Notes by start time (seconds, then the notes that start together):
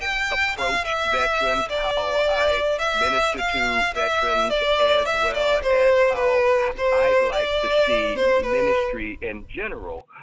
0.00 G5
0.58 F5
0.84 E5
1.68 D5
2.79 E5
3.37 F5
3.95 E5
4.49 D5
5.05 E5
5.33 D5
5.62 C5
6.15 B4
6.77 C5
7.32 D5
8.16 C5
8.42 B4